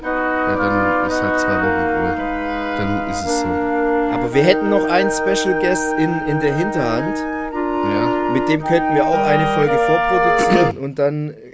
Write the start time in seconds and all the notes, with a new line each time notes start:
0.00 B3 D#4 F#4 D#5
0.54 F4 D5
1.08 F#4 D#5
1.60 A#3 F5
2.16 G#3 B4
3.23 A#3 D4 A#4
4.30 D#3 D#4 G5
6.46 D#4
6.96 G#5
7.50 D4 F4 A#5
8.56 D#4
8.62 G5
9.09 G3 A#4 D#5
9.65 A#3 D5 F5
10.21 G#4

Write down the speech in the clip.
Ja, dann ist halt zwei Wochen Ruhe. Dann ist es so. Aber wir hätten noch einen Special Guest in, in der Hinterhand. Ja, Mit dem könnten wir auch eine Folge vorproduzieren und dann